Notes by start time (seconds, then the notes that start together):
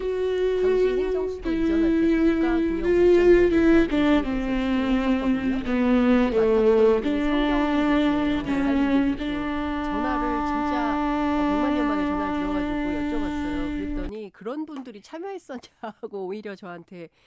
0.00 F#4
1.44 E4
2.83 F4
3.51 E4
3.90 D4
4.24 C4
5.65 B3
6.32 A3
7.03 D4
8.45 C#4
9.19 D4